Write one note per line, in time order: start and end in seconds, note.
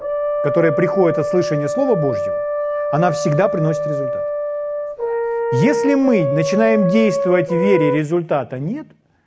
0.00 4.98 D5
4.98 5.98 A#4
6.00 7.48 C#5
7.48 7.98 B4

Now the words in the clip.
которая приходит от слышания Слова Божьего, она всегда приносит результат. Если мы начинаем действовать в вере, результата нет,